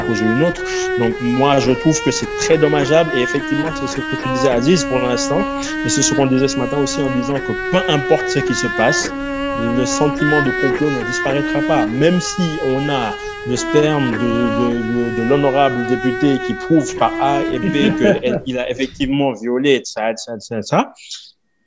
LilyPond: \new Staff \with { instrumentName = "cello" } { \time 4/4 \tempo 4 = 106 f'4 fis'4 gis'4 ais'4 | gis'8 fis'8 f'4 dis'8 cis'8 dis'8 c'8 | cis'2 dis'4 cis'4~ | cis'4 fis'2 f'4 |
cis'2 f'8 fis'8 gis'8 f'8 | dis'4 gis'2. | e'8 dis'8 cis'4 fis'2~ | fis'2 e'4 dis'4 | }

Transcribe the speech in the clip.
une cause ou une autre. Donc, moi, je trouve que c'est très dommageable. Et effectivement, c'est ce que tu disais, Aziz, pour l'instant. Et c'est ce qu'on disait ce matin aussi en disant que peu importe ce qui se passe, le sentiment de complot ne disparaîtra pas. Même si on a le sperme de, de, de, de l'honorable député qui prouve par A et B qu'il a effectivement violé, ça, ça, ça, ça,